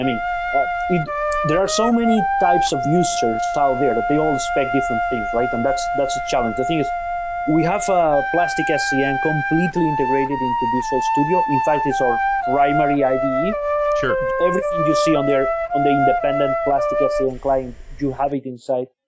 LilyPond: \new Staff \with { instrumentName = "flute" } { \time 4/4 \tempo 4 = 111 f''2 d''4 dis''8 f''8 | g''4 f''2.~ | f''1~ | f''2. g''4~ |
g''2 a''4 ais''4 | a''2 g''4 f''4 | e''4 d''4 c''4 d''4 | e''4 f''4 e''4 d''4 | }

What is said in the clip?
I mean, uh, it, there are so many types of users out there that they all expect different things, right? And that's that's a challenge. The thing is, we have a Plastic SCM completely integrated into Visual Studio. In fact, it's our primary IDE. Sure. Everything you see on there on the independent Plastic SCM client, you have it inside